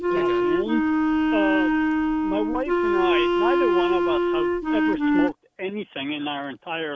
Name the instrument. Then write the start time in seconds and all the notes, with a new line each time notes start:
clarinet
0.00 F4
0.65 D#4
2.65 F4
4.62 D#4
4.96 D4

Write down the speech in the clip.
Good Hi, afternoon. Uh, my wife and I, neither one of us have ever smoked anything in our entire